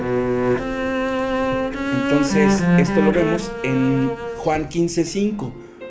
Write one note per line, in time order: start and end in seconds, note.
0.00 0.57 B2
0.58 1.72 C4
1.74 2.30 C#4
2.30 2.58 G3
2.58 2.85 F3
2.85 3.14 G3
3.16 3.39 A3
3.39 4.54 A#3